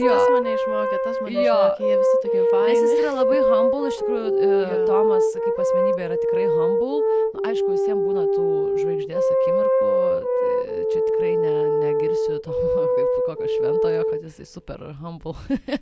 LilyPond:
\new Staff \with { instrumentName = "horn" } { \time 4/4 \tempo 4 = 135 b'4 c''2 d''4 | c''4 ais'2 c''4~ | c''8 ais'8 gis'8 g'4 a'4. | ais'8 c''4 ais'2 a'8~ |
a'8 g'2.~ g'8~ | g'8 c''2~ c''8 b'4 | a'1 | b'2 a'2 | }